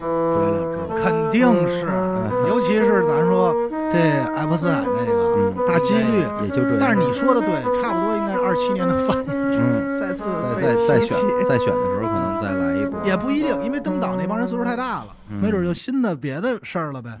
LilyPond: \new Staff \with { instrumentName = "bassoon" } { \time 4/4 \tempo 4 = 130 e2 a4 f4 | fis4 b4 ais2 | dis'2 cis'8 b8 ais4 | b4 gis4 cis'4 b8 cis'8 |
dis'8 b8 e'4 b4 c'4 | cis'2 gis4 ais4 | b2 e'4 cis'4 | gis4 cis4 fis2 | }